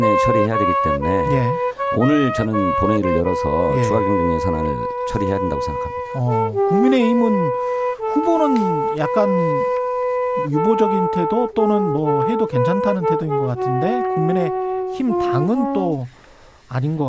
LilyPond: \new Staff \with { instrumentName = "saxophone" } { \time 4/4 \tempo 4 = 120 c''4 cis''4 b'4. cis''8 | dis''4 cis''4 c''8 b'4.~ | b'1~ | b'8 a'8 g'4 b'2 |
a'2 b'2~ | b'4 a'2 gis'4 | a'4 b'4 a'8 gis'8 fis'4~ | fis'2 f'4 cis'4 | }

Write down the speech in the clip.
내에 처리해야 되기 때문에 예. 오늘 저는 본회의를 열어서 예. 추가 경정 예산안을 처리해야 된다고 생각합니다. 어, 국민의힘은 후보는 약간 유보적인 태도 또는 뭐 해도 괜찮다는 태도인 것 같은데 국민의힘 당은 또 아닌 것